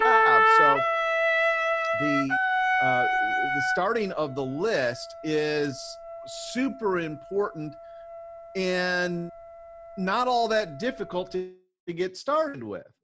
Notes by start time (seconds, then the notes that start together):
0.00 A4
0.75 E5
2.29 F#5
3.80 E5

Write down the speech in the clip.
have. So the uh, the starting of the list is super important and not all that difficult to, to get started with.